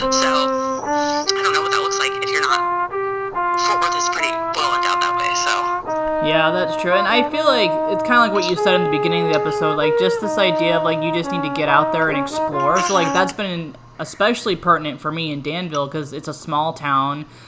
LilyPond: \new Staff \with { instrumentName = "trombone" } { \time 4/4 \tempo 4 = 144 c'2 d'4 g'4~ | g'2 f'4 g'4 | f'2 e'4 f'4~ | f'2 dis'2~ |
dis'8 f'8 d'8 dis'2~ dis'8~ | dis'8 gis'2. ais'8~ | ais'8 dis'2~ dis'8 cis'4 | dis'4 cis'8 dis'8 f'4 cis'4 | }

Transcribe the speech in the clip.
So I don't know what that looks like if you're not. Fort Worth is pretty well endowed that way. So Yeah, that's true. And I feel like it's kind of like what you said in the beginning of the episode, like just this idea of like you just need to get out there and explore. So like that's been especially pertinent for me in Danville because it's a small town